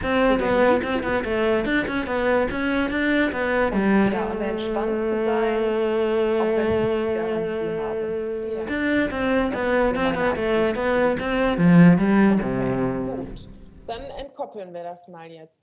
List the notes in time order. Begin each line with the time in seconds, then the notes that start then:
0.02 C4
0.39 B3
0.83 C4
1.03 B3
1.24 A3
1.65 D4
1.87 C#4
2.06 B3
2.50 C#4
2.90 D4
3.31 B3
3.72 G3
4.12 A3
8.68 D4
9.10 C4
9.54 B3
9.95 C4
10.14 B3
10.35 A3
10.75 B3
11.19 C4
11.57 F3
11.97 G3
12.42 C3